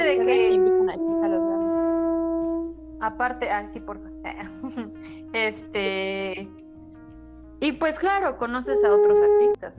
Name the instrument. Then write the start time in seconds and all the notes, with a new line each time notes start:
horn
0.00 F#4
0.95 E4
2.75 D#4
8.65 G#4